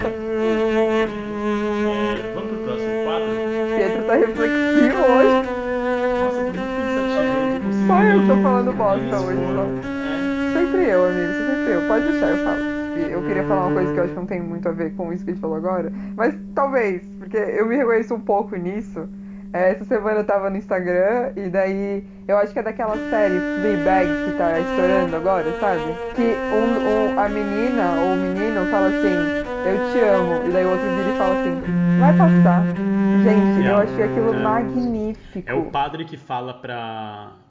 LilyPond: \new Staff \with { instrumentName = "cello" } { \time 4/4 \tempo 4 = 55 a4 gis4 a2 | d'8 c'8 b4 c'4 g4 | c4 cis'4 d'2 | d4 g2.~ |
g1~ | g4 d'4. c'8 ais4 | c'4 cis'4 d'4 b4 | c'4 f4 g4 c4 | }